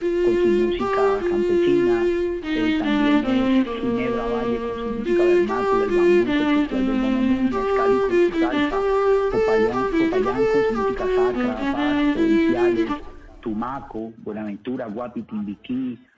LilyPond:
\new Staff \with { instrumentName = "viola" } { \time 4/4 \tempo 4 = 148 f'2 g'4 f'4~ | f'2 dis'4 d'4 | c'4 ais2.~ | ais8 f'4 g'4 f'4 d'8~ |
d'8 c'2 g'4. | f'8 e'8 d'8 g'4. a'4 | g'8 e'8 fis'16 g'16 a'4 g'8 fis'4 | b8 cis'8 d'4 e'4 f'8 e'16 d'16 | }